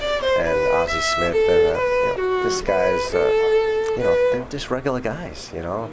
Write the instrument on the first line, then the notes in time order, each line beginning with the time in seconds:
violin
0.00 D5
0.21 C5
0.45 B4
0.87 E5
1.32 A4
1.73 B4
2.17 F#4
2.66 B4
3.11 A4
3.99 B4